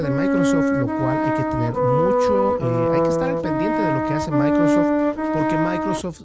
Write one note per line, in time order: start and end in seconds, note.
0.00 0.86 C#4
0.86 1.71 D#4
1.73 2.58 B3
2.58 3.42 E3
3.42 4.28 D#4
4.29 5.15 D4
5.15 6.01 D#4